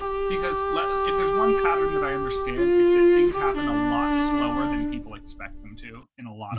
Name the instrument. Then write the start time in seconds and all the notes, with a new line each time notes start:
viola
0.00 G4
2.57 F4
3.33 G4
3.54 D4